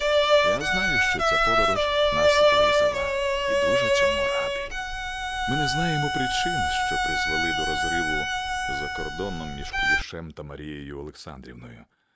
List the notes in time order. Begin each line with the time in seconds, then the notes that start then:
0.00 D5
0.60 F#5
1.18 E5
1.75 D5
2.93 C#5
4.70 F#5
9.72 G5